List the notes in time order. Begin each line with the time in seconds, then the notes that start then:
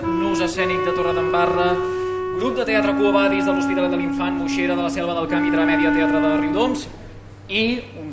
0.00 E4
0.54 F#4
2.63 C#4
5.26 D4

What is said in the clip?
Nus Escènic de Torredembarra, Grup de Teatre Cuobadis de l'Hospitalet de l'Infant, Moixera de la Selva del Camp i Tramèdia Teatre de Riudoms i un